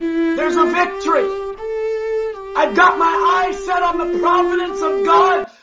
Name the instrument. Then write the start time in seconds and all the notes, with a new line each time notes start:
viola
0.00 E4
0.39 F4
0.77 G4
1.58 A4
2.33 G4
3.90 F4
4.66 G4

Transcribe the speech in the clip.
there's a victory. I've got my eyes set on the providence of God.